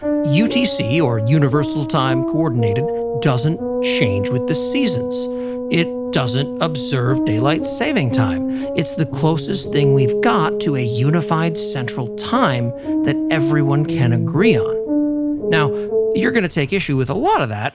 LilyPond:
\new Staff \with { instrumentName = "tuba" } { \time 4/4 \tempo 4 = 117 d'4 cis'2 dis'4 | e'4 ais2 b4~ | b1~ | b4.~ b16 dis'4 cis'4 c'16~ |
c'8. cis'4 cis4 gis4~ gis16~ | gis1 | cis'4 dis'4 e'4 e4 | a4 d'4 gis4 a4 | }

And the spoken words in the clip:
UTC, or Universal Time Coordinated, doesn't change with the seasons. It doesn't observe daylight saving time. It's the closest thing we've got to a unified central time that everyone can agree on. Now, you're going to take issue with a lot of that.